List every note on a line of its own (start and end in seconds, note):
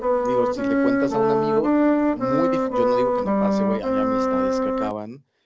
0.00 0.55 B3
0.55 1.09 C#4
1.09 1.61 A3
1.61 2.16 D4
2.19 2.70 C4
2.70 3.24 B3
3.24 3.78 G3
3.81 4.90 C4